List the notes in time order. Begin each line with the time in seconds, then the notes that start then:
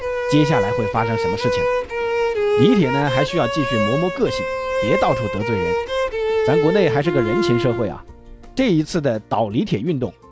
0.00 B4
0.95 A#4
1.37 B4
1.89 A#4
2.34 G#4
2.81 A#4
3.06 C5
3.27 C#5
4.25 C5
5.39 A#4
5.87 C5
6.11 A4
7.03 F4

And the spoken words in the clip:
接下来会发生什么事情了。李铁呢还需要继续磨磨个性，别到处得罪人。咱国内还是个人情社会啊，这一次的倒李铁运动